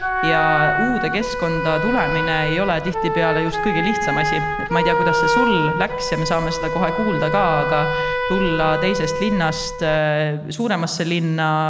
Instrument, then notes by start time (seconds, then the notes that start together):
oboe
0.00 F#4
1.19 B4
2.93 A4
3.51 G#4
4.69 A#4
5.88 B4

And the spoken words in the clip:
ja uude keskkonda tulemine ei ole tihtipeale just kõige lihtsam asi, et ma ei tea, kuidas see sul läks ja me saame seda kohe kuulda ka, aga tulla teisest linnast äh, suuremasse linna,